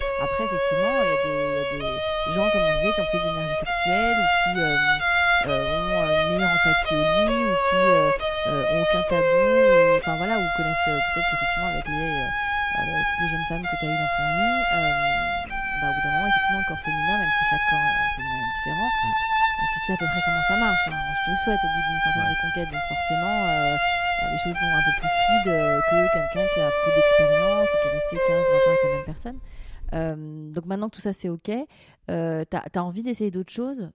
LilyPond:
\new Staff \with { instrumentName = "violin" } { \time 4/4 \tempo 4 = 66 cis''2 dis''2 | f''4 fis''8 f''8 dis''4 f''8 dis''8 | cis''4 dis''4 c''4 f''4~ | f''4 gis''2 f''4~ |
f''4 g''4. gis''4. | a''2 f''4 g''4~ | g''4 f''2 g''8 f''8 | e''4 d''2 c''4 | }